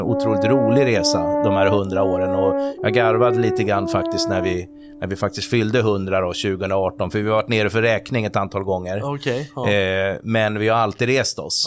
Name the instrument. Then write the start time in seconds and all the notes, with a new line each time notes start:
horn
0.00 C#4
0.90 D4
1.83 C#4
2.77 F#4
3.70 E4
4.59 D4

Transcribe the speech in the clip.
otroligt rolig resa de här hundra åren. Och jag garvade lite grann faktiskt när vi när vi faktiskt fyllde 100 då, 2018. För vi har varit nere för räkning ett antal gånger. Okay, ja. eh, men vi har alltid rest oss.